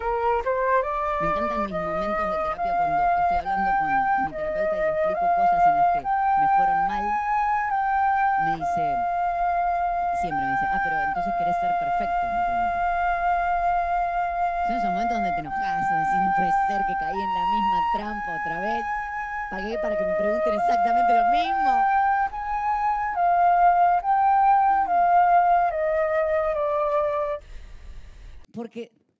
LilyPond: \new Staff \with { instrumentName = "flute" } { \time 4/4 \tempo 4 = 70 ais'8 c''8 d''4 dis''4 f''4 | g''4 dis''4 f''4 g''4 | gis''4 g''4 f''2 | g''4 f''2.~ |
f''2 g''2 | ais''4 gis''2 dis''4 | f''4 g''4 gis''4 f''4 | g''4 f''4 dis''4 d''4 | }